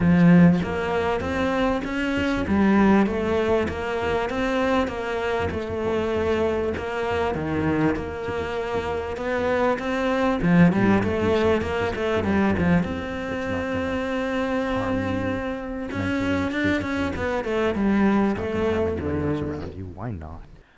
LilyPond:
\new Staff \with { instrumentName = "cello" } { \time 4/4 \tempo 4 = 98 f4 ais4 c'4 cis'4 | g4 a4 ais4 c'4 | ais4 a2 ais4 | dis4 ais2 b4 |
c'4 f8 g8 a4 ais8 a8 | g8 f8 c'2.~ | c'2 cis'4 d'8 cis'8 | b8 a8 g4 a4 d4 | }